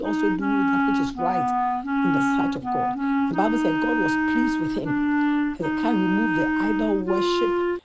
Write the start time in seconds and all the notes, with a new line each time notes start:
0.00 D#4
0.37 C#4
1.13 B3
1.83 C#4
2.62 B3
2.95 C#4
3.32 D#4
4.81 D4
5.60 D#4
7.04 F4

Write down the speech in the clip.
also do that which is right in the sight of God. And Bible said God was pleased with him. Hezekiah removed the idol worship,